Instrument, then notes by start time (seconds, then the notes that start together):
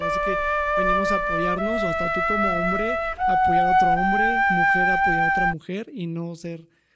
flute
0.00 D5
1.57 E5
3.17 F#5
3.95 G5